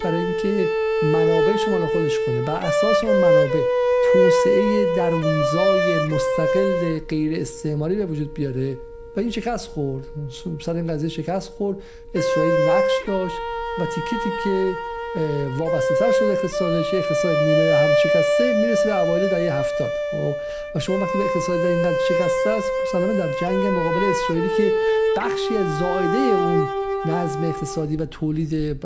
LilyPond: \new Staff \with { instrumentName = "violin" } { \time 4/4 \tempo 4 = 69 a'2. d''8 c''8 | b'2 d''4 c''4 | ais'1~ | ais'2 c''4 ais'4~ |
ais'2 c''4 d''4~ | d''1 | c''2. b'4 | a'4 g'2. | }